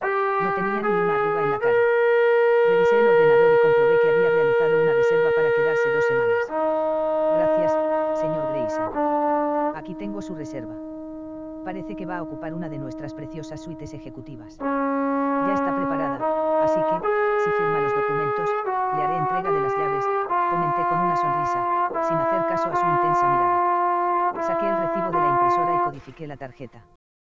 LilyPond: \new Staff \with { instrumentName = "trombone" } { \time 4/4 \tempo 4 = 74 g'4 gis'4 ais'2~ | ais'1 | dis'2. d'4 | dis'1~ |
dis'2 cis'2 | dis'4 gis'2 fis'4 | g'4 f'2 e'4 | f'2 e'4 f'4 | }